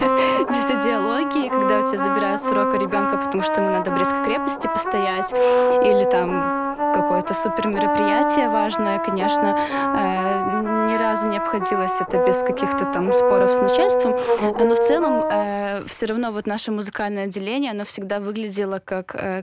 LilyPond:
\new Staff \with { instrumentName = "trombone" } { \time 4/4 \tempo 4 = 124 c'4 cis'2 c'4 | cis'4 c'4 cis'4 dis'4 | cis'4. e'8 fis'4 b4~ | b4 cis'4 d'4 e'4 |
d'2 e'4 d'4 | cis'4 fis'4 e'2 | fis'4 b4 cis'4 b4~ | b4. ais16 gis16 ais4 dis'4 | }